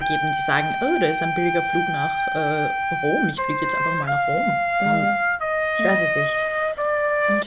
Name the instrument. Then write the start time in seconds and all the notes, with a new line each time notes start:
trumpet
0.00 G5
3.37 C5
4.06 F5
5.40 D#5
6.77 D5